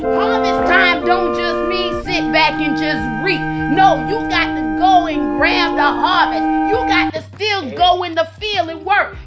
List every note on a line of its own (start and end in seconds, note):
0.00 1.01 A3
0.00 0.99 C4
0.00 1.01 C5
0.00 1.00 F5
0.99 2.02 A#3
0.99 2.01 F4
0.99 7.10 A#4
0.99 2.02 D5
2.04 4.09 D#3
2.04 5.09 D#4
2.04 5.09 G5
4.10 5.08 D#4
5.08 6.09 D4
5.08 6.09 F4
5.08 6.09 G#5
6.09 7.10 D#4
6.09 7.10 G5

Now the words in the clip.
Harvest time don't just mean sit back and just reap. No, you got to go and grab the harvest. You got to still go in the field and work.